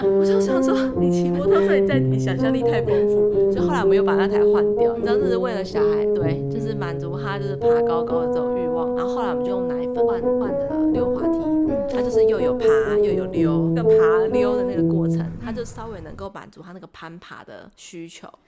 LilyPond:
\new Staff \with { instrumentName = "tuba" } { \time 4/4 \tempo 4 = 126 g4 c'4 f4 g4 | c4 c'8 ais8 gis4 g8 f8 | g4 gis4 ais8 gis8 fis4 | gis4 cis2. |
ais4 b2.~ | b4 ais8 b8 cis'8 dis'8 b8 e'8 | dis'8 cis'8 b8 a8 b8 a8 gis8 fis8 | e4 a4 b4 e4 | }